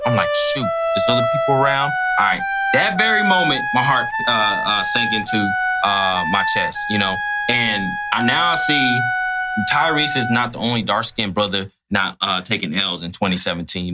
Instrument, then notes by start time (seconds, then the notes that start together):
clarinet
0.00 D5
0.60 E5
1.78 F#5
2.37 G5
2.94 F#5
3.53 G#5
4.11 A5
4.67 G#5
5.26 F#5
5.84 G#5
6.14 A5
6.73 G#5
8.16 F#5